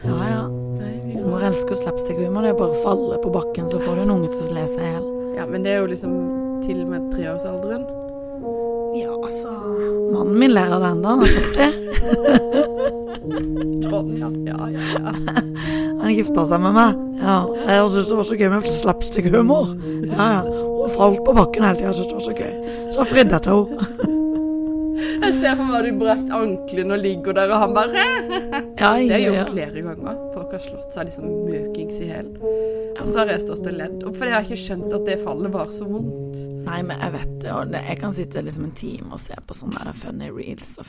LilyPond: \new Staff \with { instrumentName = "tuba" } { \time 4/4 \tempo 4 = 50 b,4 b4 ais4 b4~ | b4 c'4 cis'4 ais4 | gis2 ais4 dis4~ | dis4 dis'8 d'8 c'8 ais8 gis8 ais8 |
f8 dis8 ais2. | dis'4 c'4 cis'4 ais4 | gis4 cis'4 gis4 a8 gis8 | fis4 gis4 cis2 | }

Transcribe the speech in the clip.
Ja, ja. Nei, Unger elsker slapstick-humor. Det er bare å falle på bakken, så får du en unge til å le seg i hjel. Ja, men det er jo liksom til og med treårsalderen. Ja, altså Mannen min ler av det ennå. Han er 40. Trond, ja. Ja, ja, ja. Han gifta seg med meg. Ja, Jeg syntes det var så gøy med slapstick-humor. Ja, ja. Hun falt på bakken hele tida. Jeg syntes det var så gøy. Så fridde jeg til henne. Jeg ser for meg du brakt ankelen og ligger der, og han bare Ja, Det har jeg gjort flere ganger. Folk har slått seg liksom møkings i hjel. Og så har jeg stått og ledd. For jeg har ikke skjønt at det fallet var så vondt. Nei, men jeg vet det. Og jeg kan sitte liksom en time og se på sånne der funny reels og